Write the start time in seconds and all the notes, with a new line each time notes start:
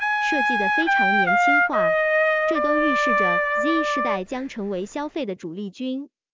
0.00 G#5
0.86 G5
1.26 F5
1.72 D#5
2.54 D5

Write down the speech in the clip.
设计的非常年轻化。这都预示着 Z 世代将成为消费的主力军。